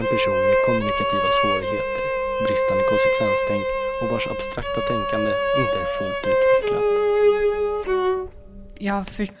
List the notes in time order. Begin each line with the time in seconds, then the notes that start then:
0.00 C5
0.81 C#5
1.61 C5
4.62 C#5
6.23 C5
6.62 G#4
7.86 F#4